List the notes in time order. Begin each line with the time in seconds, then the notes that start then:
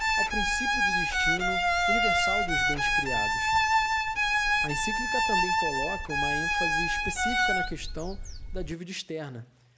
0.00 A5
0.30 G#5
1.11 F#5
1.39 F5
2.47 F#5
2.78 G#5
3.05 A5
4.15 G#5
4.68 A5
6.09 G#5
7.15 F#5